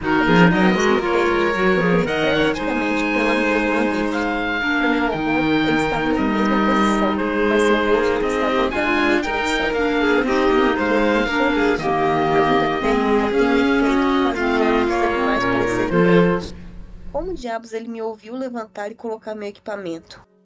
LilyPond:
<<
  \new Staff \with { instrumentName = "oboe" } { \time 4/4 \tempo 4 = 117 ais'4 dis''4 cis''2 | fis''4 gis''2. | f''2 g''2 | dis''2 c''2 |
dis''4 gis''4 g''4 f''4 | dis''4 f''2 dis''4~ | dis''2 f''4 dis''4 | f''8 dis''8 cis''2 c''4 | }
  \new Staff \with { instrumentName = "violin" } { \time 4/4 fis'8 gis'8 ais'2. | dis''8 cis''8 c''2.~ | c''4 ais'2.~ | ais'2 gis'2~ |
gis'8 g'8 f'4 ais'4. gis'8 | g'4 c''4 ais'8 gis'8 g'4~ | g'4 gis'2 fis'4 | f'2 ais'4 a'4 | }
  \new Staff \with { instrumentName = "clarinet" } { \time 4/4 dis'4. fis'8 f'4 fis'8 gis'8 | ais'4 dis'2.~ | dis'4 d'4 dis'2~ | dis'1~ |
dis'4 f'4 dis'4 d'4 | dis'2 d'4 ais4~ | ais4 c'4 cis'2 | c'4 ais8 c'8 cis'8 dis'8 f'4 | }
  \new Staff \with { instrumentName = "cello" } { \time 4/4 dis8 f8 fis8 gis8 ais8 gis8 fis8 f8 | dis4 gis2.~ | gis4 ais4 dis2 | g2 gis4. ais8 |
c'4 d'4 dis'4 ais4 | c'8 ais8 gis4 ais4 dis4~ | dis4 gis4 cis'2 | a4 ais4 ais,4 f4 | }
>>